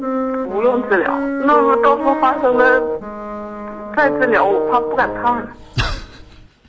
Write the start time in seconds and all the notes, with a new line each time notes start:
0.00 C4
0.47 G#3
1.00 C#4
1.49 A#3
1.97 D#4
2.50 D#3
3.00 G#3
3.98 D3
4.47 D#3
4.99 G#2